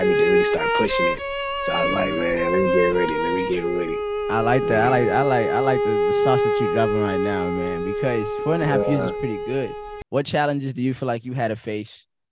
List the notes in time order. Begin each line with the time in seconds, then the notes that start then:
0.00 G#4
0.57 A#4
0.87 C5
1.17 C#5
2.37 C5
2.93 A#4
3.55 G#4